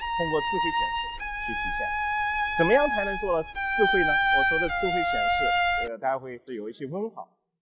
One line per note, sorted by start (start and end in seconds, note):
0.00 1.18 A#5
1.19 3.54 G#5
3.54 4.68 G5
4.68 5.86 F5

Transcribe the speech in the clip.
通过智慧显示去体现。怎么样才能做到智慧呢？我说的智慧显示，呃，大家会是有一些问号。